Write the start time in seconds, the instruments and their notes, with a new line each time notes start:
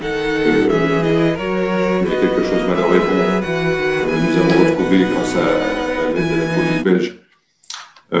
0.00 cello D#3, viola D#4, violin A4 F#5
0.69 cello E3, viola C#4, violin G#4 E5
1.02 viola E4, violin D#5
1.34 cello F#3, violin A#4 C#5
1.40 viola F#4
2.04 cello B3, violin B4 D#5
2.40 cello A#3
2.74 cello G#3, viola G#4, violin E5
3.08 cello F#3
3.41 cello E3, viola F#4, violin F#5
3.77 cello D#3
4.07 cello E3, viola E4, violin G#5
4.77 cello B2, viola D#4, violin F#5
5.48 cello B3
6.15 cello E3, viola E4, violin G#5
6.50 viola D#4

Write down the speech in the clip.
Euh, mais il y a quelque chose malheur et bon. Euh, nous avons retrouvé, grâce à, l'aide de la police belge,